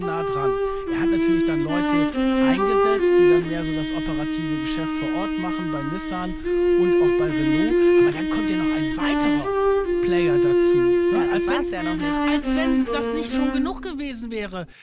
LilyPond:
\new Staff \with { instrumentName = "viola" } { \time 4/4 \tempo 4 = 140 g'2 e'2 | d'4 c'4 g'4 f'4 | dis'1~ | dis'2. f'4~ |
f'4 dis'4 f'4 dis'4~ | dis'4 d'4 g'4 f'4~ | f'2.~ f'8 dis'8 | d'4 c'4 ais4 c'4 | }